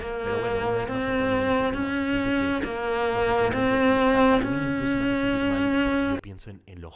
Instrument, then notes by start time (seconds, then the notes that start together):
cello
0.00 A#3
0.87 C4
1.73 C#4
2.64 A#3
3.53 C4
4.42 C#4